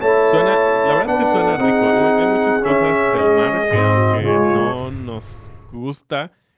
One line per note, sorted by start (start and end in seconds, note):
0.00 1.06 A3
0.00 1.05 E4
0.00 1.05 C#5
0.00 1.06 A5
1.05 1.57 B3
1.05 1.57 D4
1.05 1.31 B4
1.05 2.64 F#5
1.31 1.58 A4
1.57 2.62 C4
1.57 2.60 D#4
1.57 3.94 G#4
2.60 3.66 C#4
2.60 3.17 E5
2.66 3.19 C#4
3.17 3.71 G#3
3.17 4.22 D#5
3.71 4.19 G#2
3.71 4.22 C4
3.94 4.20 F#4
4.19 4.72 C#3
4.19 4.74 G#3
4.19 4.74 F4
4.19 4.77 C#5